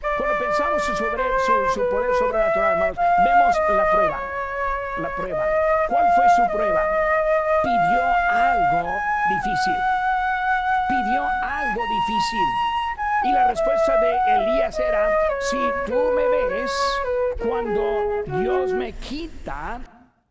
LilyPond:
\new Staff \with { instrumentName = "flute" } { \time 4/4 \tempo 4 = 102 d''2 c''4 b'4 | e''4 f''4 dis''4 cis''4~ | cis''4 dis''4 f''4 dis''4~ | dis''4 f''2 gis''4 |
fis''2.~ fis''8 gis''8 | ais''2 gis''8 fis''8 e''4 | fis''8 e''8 dis''4 cis''4 b'4 | cis''4 b'8 ais'8 gis'4 fis'4 | }